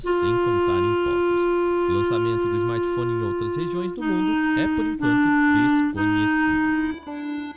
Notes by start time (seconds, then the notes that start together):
0.03 F4
3.98 D#4
4.98 D4
5.94 D#4